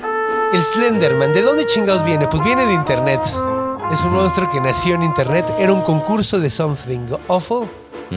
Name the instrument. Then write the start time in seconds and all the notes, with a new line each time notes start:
trombone
0.02 A4
0.93 A#4
1.89 D#4
2.39 F4
2.85 D#4
3.31 C4
3.82 F4
5.24 D#4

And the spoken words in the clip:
el Slenderman, ¿de dónde chingados viene? Pues viene de internet. Es un monstruo que nació en internet. Era un concurso de Something Awful.